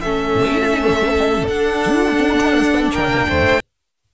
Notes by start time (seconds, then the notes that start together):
0.00 A3 C#4 A4 E5
1.47 D4 F#5
2.91 A#3 A#4 G5
3.28 A3 C5